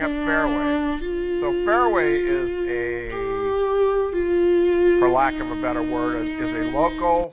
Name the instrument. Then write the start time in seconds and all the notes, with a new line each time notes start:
viola
0.00 D4
1.01 F4
3.10 G4
4.12 F4
5.16 D#4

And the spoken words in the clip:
up Fareway. So, Fareway is a, for lack of a better word, is a local